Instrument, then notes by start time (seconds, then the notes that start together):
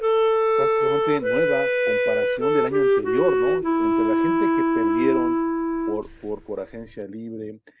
clarinet
0.00 A4
1.21 B4
2.39 A4
2.70 G4
3.02 F#4
3.61 E4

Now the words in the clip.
prácticamente nueva comparación del año anterior, ¿no? Entre la gente que perdieron por, por, por agencia libre,